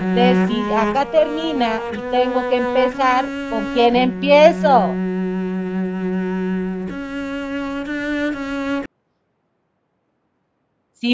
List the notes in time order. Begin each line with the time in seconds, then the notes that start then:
0.00 F#3
0.48 G#3
0.95 A#3
1.94 B3
2.92 C#4
3.93 F#3
6.89 C#4
7.86 D4
8.33 C#4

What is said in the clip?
De si acá termina y tengo que empezar, ¿con quién empiezo? Si